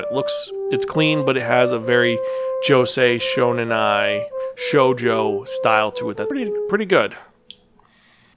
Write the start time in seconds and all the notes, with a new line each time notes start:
0.00 D5
0.46 G4
0.90 C5
1.36 D5
1.81 C5
2.97 B4
3.17 C5
3.65 D5
4.30 C5
4.57 B4
4.99 G4
5.45 C5
5.92 B4
6.14 A4
6.37 G#4